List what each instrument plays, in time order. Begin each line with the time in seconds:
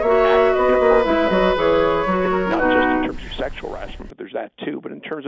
0.00 bassoon A#3, clarinet F#4, oboe C#5, flute E5
0.52 bassoon B3, oboe B4, flute D#5
0.79 bassoon A#3
1.03 bassoon G#3, clarinet E4, flute E5
1.29 bassoon F#3, clarinet F#4, flute D#5
1.55 bassoon E3, clarinet G#4, flute C#5
2.06 bassoon F#3, clarinet F#4
2.31 oboe A#4
2.47 clarinet E4
2.56 bassoon B2, clarinet D#4, oboe F#4, flute B4